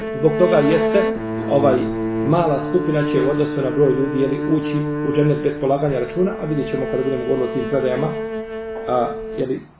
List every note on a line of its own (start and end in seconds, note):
0.00 1.16 A3
1.16 2.33 A2
2.36 5.89 D3
5.90 9.43 A3